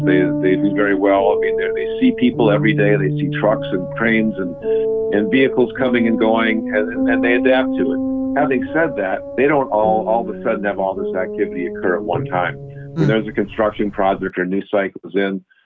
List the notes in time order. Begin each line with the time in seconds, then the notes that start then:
0.00 D4
1.17 A3
2.33 D3
3.49 C#4
4.62 A3
5.77 B3
6.94 C4
8.64 C#4
9.83 F#3
10.95 G#3
12.14 C#3